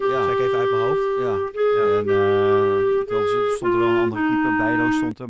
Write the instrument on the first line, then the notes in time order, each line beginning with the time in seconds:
clarinet
0.00 G4
1.54 G#4
2.04 G4
3.06 G#4
3.61 F4
4.11 D#4